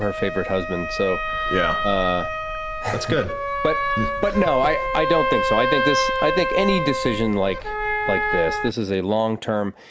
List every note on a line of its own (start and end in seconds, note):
0.00 3.26 D#5
3.26 4.32 C#5
4.32 7.60 C5
7.64 8.71 G#4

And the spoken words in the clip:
her favorite husband. So, Yeah. Uh, that's good. but but no, I I don't think so. I think this. I think any decision like like this, this is a long term.